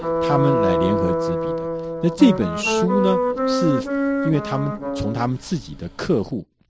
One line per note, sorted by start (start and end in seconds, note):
0.00 2.16 E3
2.18 2.39 F#3
2.39 2.63 G#3
2.64 2.86 A3
2.86 3.34 B3
3.35 3.83 C4
3.84 4.32 C#4
4.32 4.78 G#3
4.78 5.26 C#3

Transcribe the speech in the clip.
他们来联合执笔的。那这本书呢，是因为他们从他们自己的客户